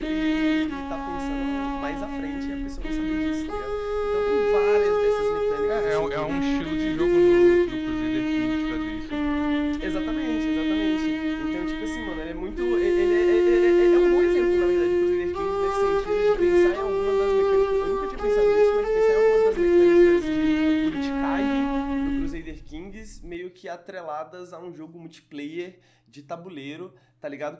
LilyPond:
\new Staff \with { instrumentName = "viola" } { \time 4/4 \tempo 4 = 86 dis'4 cis'2. | dis'4 gis'2.~ | gis'4 cis'8 dis'8 f'4 dis'4~ | dis'4 d'4 dis'2~ |
dis'2 f'2~ | f'2 g'4 gis'8 f'8 | g'2 gis'4 a'4 | f'4 dis'4 cis'2 | }